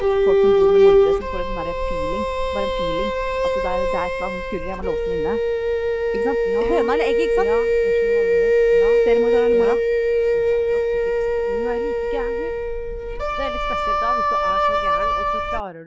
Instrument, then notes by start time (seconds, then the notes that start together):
viola
0.00 G4
1.20 C5
4.82 A#4
13.19 D5